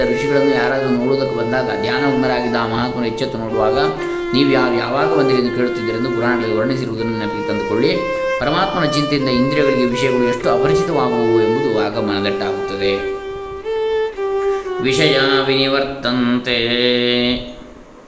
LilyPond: \new Staff \with { instrumentName = "violin" } { \time 4/4 \tempo 4 = 121 a'4. gis'8 a'2~ | a'2. g'4 | f'2 g'4 f'4~ | f'2 ais'2 |
c''4 d''4. c''4. | b'4 g'4 a'2 | g'2.~ g'8 a'8~ | a'8 g'4 fis'8 g'2 | }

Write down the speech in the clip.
ಋಷಿಗಳನ್ನು ಯಾರಾದರೂ ನೋಡುವುದಕ್ಕೆ ಬಂದಾಗ ಧ್ಯಾನಮಗ್ನರಾಗಿದ್ದ ಆ ಎಚ್ಚೆತ್ತು ನೋಡುವಾಗ ನೀವು ಯಾವ ಯಾವಾಗ ಬಂದಿರಿ ಎಂದು ಕೇಳುತ್ತಿದ್ದರೆಂದು ಪುರಾಣಗಳಲ್ಲಿ ವರ್ಣಿಸಿರುವುದನ್ನು ನೆನಪಿಗೆ ತಂದುಕೊಳ್ಳಿ. ಪರಮಾತ್ಮನ ಚಿಂತೆಯಿಂದ ಇಂದ್ರಿಯಗಳಿಗೆ ವಿಷಯಗಳು ಎಷ್ಟು ಅಪರಿಚಿತವಾಗುವು ಎಂಬುದು ಆಗ ಮನದಟ್ಟಾಗುತ್ತದೆ ವಿಷಯ ವಿನಿವರ್ತಂತೆ